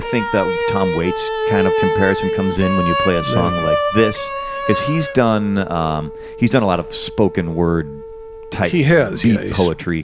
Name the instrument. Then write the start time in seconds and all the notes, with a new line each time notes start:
violin
0.00 A#4
1.02 A4
2.59 C#5
3.10 D5
4.15 C#5
5.16 A4